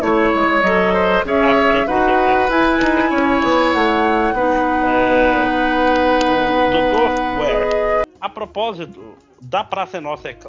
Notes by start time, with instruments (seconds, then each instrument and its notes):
0.00 bassoon A3, clarinet E4, flute C#5, oboe C#5
0.35 bassoon G#3
0.61 bassoon F#3, clarinet A4, flute D#5
0.93 oboe C5
1.24 bassoon C#4, clarinet G#4, oboe C#5, flute E5
1.86 bassoon D#4, clarinet F#4, oboe B4, flute F#5
2.49 bassoon E4, clarinet E4, flute G#5
2.80 bassoon D#4
3.10 bassoon C#4, oboe C#5
3.43 bassoon B3
3.72 bassoon A3, flute F#5
4.32 bassoon B3, clarinet D#4, oboe B4
7.43 clarinet G#4, flute D#5